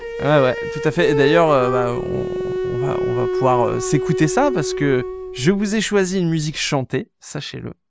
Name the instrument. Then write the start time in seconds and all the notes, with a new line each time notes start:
viola
0.00 A#4
0.96 A4
1.46 G4
1.90 F#4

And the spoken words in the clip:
Ouais, ouais, tout à fait. Et d'ailleurs, euh, bah, on, on va, on va pouvoir euh, s'écouter ça parce que je vous ai choisi une musique chantée, sachez-le.